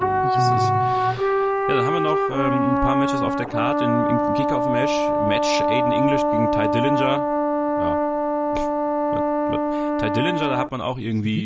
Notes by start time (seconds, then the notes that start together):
0.00 F#4
1.16 G4
2.32 C#4
3.48 D4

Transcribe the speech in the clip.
Ist, ja, dann haben wir noch ähm, ein paar Matches auf der Card. In, in Kickoff-Match, Match Aiden English gegen Ty Dillinger. Ja. Ty Dillinger, da hat man auch irgendwie...